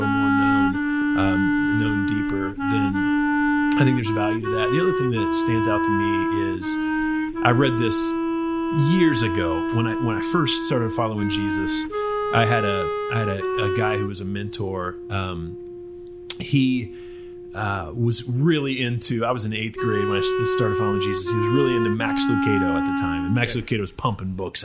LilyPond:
\new Staff \with { instrumentName = "clarinet" } { \time 4/4 \tempo 4 = 82 cis'4 d'2~ d'8 cis'8 | d'4. e'8 fis'4 e'4~ | e'4 dis'4 e'2~ | e'2.~ e'16 dis'8.~ |
dis'16 gis'2 fis'4 f'8.~ | f'1~ | f'2. fis'4~ | fis'4 f'4 cis'2 | }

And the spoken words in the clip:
are more known, um, known deeper, then I think there's value to that. The other thing that stands out to me is I read this years ago when I when I first started following Jesus. I had a I had a, a guy who was a mentor. Um, he uh, was really into. I was in eighth grade when I started following Jesus. He was really into Max Lucado at the time, and Max Lucado was pumping books